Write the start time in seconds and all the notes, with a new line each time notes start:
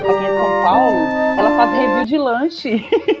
0.00 G3 G4 D5 A#5
0.36 F4
0.69 C4 D#4 D#5 A5
1.37 D4 F4 D5
1.71 C5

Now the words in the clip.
Pra quem é de São Paulo, ela faz review de lanche.